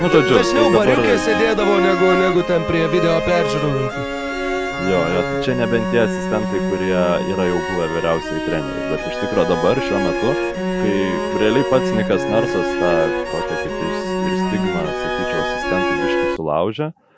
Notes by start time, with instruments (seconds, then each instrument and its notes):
0.00 cello A#3, viola F#4, violin C#5 F#5
0.40 viola F4, violin A#5
0.79 cello C4, viola D#4, violin D#5 G#5
1.56 cello C#4, viola F4, violin C#5 F5
1.99 viola F#4
2.35 cello G#3, viola G#4, violin C5 D#5
3.89 cello C#4, violin C#5 F5
4.31 viola F#4
4.70 cello C#3, viola G#4
5.47 cello F#3, viola F#4, violin A#5
7.42 cello F#4
7.81 cello F4
8.21 cello D#4, violin D#5
8.59 cello C#4
8.97 cello B3, violin G#5
9.75 cello C#4, viola F4, violin C#5
10.15 cello A#3
10.54 cello F#3, viola F#4, violin A#5
10.93 cello G#3
11.33 cello A#3
11.74 cello F#3
12.09 cello C#3, viola F4, violin G#5
12.50 cello C#4
12.92 cello B3
13.25 cello A#3, viola F#4, violin A#5
13.47 violin G#5
13.68 cello G#3, violin A#5
14.04 cello F#3
14.43 violin D#5
14.65 violin F5
14.83 cello B3, violin D#5 G#5
15.61 cello C#4, viola F4, violin C#5
15.98 violin B4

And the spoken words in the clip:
Nu, žodžiu, Dažniau tai dabar- bariukė sėdėdavo negu, negu ten prie video peržiūrų. Tai. Jo, jo, tai čia nebent tie asistentai, kurie yra jau buvę vyriausiai treneriai, bet iš tikrųjų dabar šiuo metu, kai realiai pats Nikas Narsas tą tokią kaip ir stigmą, sakyčiau, asistentų biški sulaužė